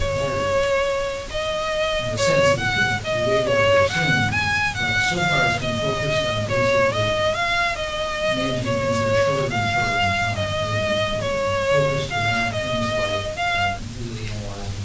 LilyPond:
\new Staff \with { instrumentName = "violin" } { \time 4/4 \tempo 4 = 139 cis''2. dis''4~ | dis''4 cis''4 fis''4 dis''4 | cis''4 fis''4 gis''4 fis''4 | f''4 dis''2 cis''4 |
dis''4 f''4 dis''2 | cis''2 f''2 | dis''2 cis''2 | f''4 dis''2 f''4 | }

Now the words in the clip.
and larger. In the sense that it's getting way larger soon, but so far it's been focused on basically managing things that are shorter and shorter in time. They've been focused around things like uh, completely analyzing